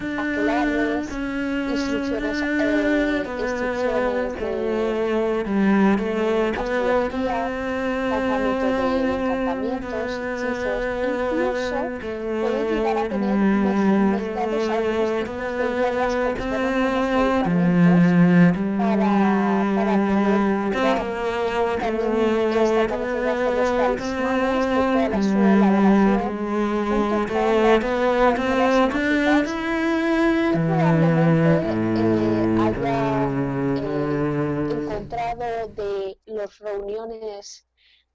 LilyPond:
\new Staff \with { instrumentName = "cello" } { \time 4/4 \tempo 4 = 55 d'4 cis'4 d'4 b4 | a4 g8 a8 b8 c'4.~ | c'4 b2 a4 | g4 a4 b4 c'4 |
f4 g2 c'16 ais8. | a4 b4 c'4 g4 | gis4 a8 b8 c'8 d'8 e'4 | e4 a,4 cis4 d4 | }